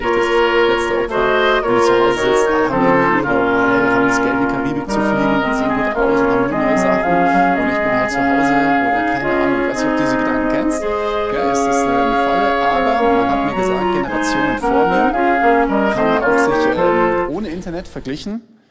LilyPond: <<
  \new Staff \with { instrumentName = "flute" } { \time 4/4 \tempo 4 = 111 cis''2 dis''4 cis''8 c''8 | cis''4 c''4 ais'2~ | ais'4 dis''2 cis''4 | dis''4 f''4 dis''4 f''4~ |
f''4 dis''8 cis''8 dis''2~ | dis''4 f''2.~ | f''4 ais''4 gis''4 fis''4 | f''4 dis''4 cis''4 c''4 | }
  \new Staff \with { instrumentName = "oboe" } { \time 4/4 ais'2 c''4 ais'4~ | ais'4 a'4 f'2~ | f'4 ais'4. gis'8 f'4 | gis'1~ |
gis'1 | c''4 cis''2.~ | cis''2 c''4 ais'4 | gis'4 ais'8 c''8 f'8 g'8 a'4 | }
  \new Staff \with { instrumentName = "clarinet" } { \time 4/4 f'2 fis'4 f'4 | fis'8 dis'8 c'8 cis'16 dis'16 cis'2~ | cis'4 dis'8 cis'8 c'4 cis'4 | c'4 cis'4. c'8 cis'4~ |
cis'8 dis'8 f'4 dis'2 | gis'1 | cis'4 fis'8 f'8 dis'4 cis'8 dis'8 | f'8 cis'4 c'8 cis'8 dis'8 f'4 | }
  \new Staff \with { instrumentName = "bassoon" } { \time 4/4 ais2 a4 ais4 | dis4 f4 ais,2~ | ais,4 g4 gis4 ais4 | gis8 fis8 f8 fis8 gis4 cis4~ |
cis4 cis'4 c'2 | gis4 cis'2~ cis'8 c'8 | ais8 gis8 fis4 gis4 ais8 c'8 | cis'8 ais8 g8 a8 ais4 f4 | }
>>